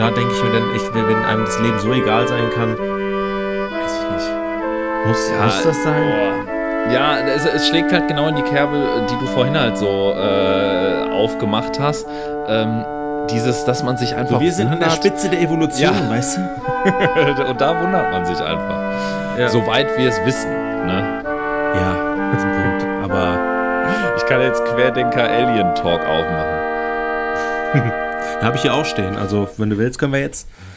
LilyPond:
<<
  \new Staff \with { instrumentName = "flute" } { \time 4/4 \tempo 4 = 65 d''1 | e''4 c''4 b'4 e''4 | fis''2 e''2~ | e''4 fis''2.~ |
fis''2 g''4 fis''4 | e''2. d''4 | ais'4 c''4 d''4 f''4 | dis''1 | }
  \new Staff \with { instrumentName = "oboe" } { \time 4/4 b'4 a'8 b'8 c''4 b'4~ | b'4 a'4 gis'4 a'4~ | a'4 b'2 a'4~ | a'1~ |
a'2 b'4 fis'4 | b'4 a'4. g'8 fis'4 | g'4 f'2. | g'1 | }
  \new Staff \with { instrumentName = "clarinet" } { \time 4/4 g'4 a'4 g'8 fis'8 g'4 | e'2 d'4 e'4 | d'2. cis'4~ | cis'4 d'2.~ |
d'1~ | d'2 cis'4 d'4~ | d'4 c'4 ais2~ | ais1 | }
  \new Staff \with { instrumentName = "bassoon" } { \time 4/4 g4 fis4 d4 g4 | gis4 a4 b4 cis'4 | d'4 b4 g4 a4~ | a4 d2. |
d'4 cis'4 b4 a4 | g4 a4 a,4 d4 | g4 a4 ais4 d4 | dis1 | }
>>